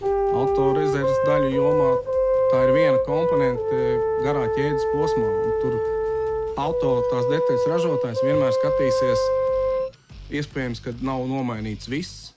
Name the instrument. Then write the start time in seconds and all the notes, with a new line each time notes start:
horn
0.01 G4
1.00 C5
1.52 B4
2.05 C5
3.07 B4
3.55 A4
6.62 B4
8.12 C5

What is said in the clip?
autorezerves daļu jomā tā ir viena komponente garā ķēdes posmā. Tur auto tās detaļas ražotājs vienmēr skatīsies. Iespējams, ka nav nomainīts viss.